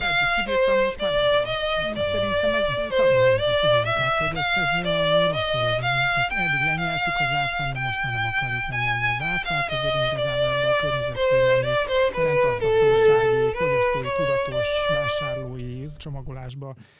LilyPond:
\new Staff \with { instrumentName = "violin" } { \time 4/4 \tempo 4 = 124 f''4 c''4 d''4 dis''4 | d''2 c''4 d''4 | e''4 f''4 d''4 dis''4 | f''4 g''4 f''2 |
g''2 gis''4 g''8 f''8 | dis''4 d''2 c''4 | d''8 c''8 b'4 a'2 | b'4 cis''4 d''2 | }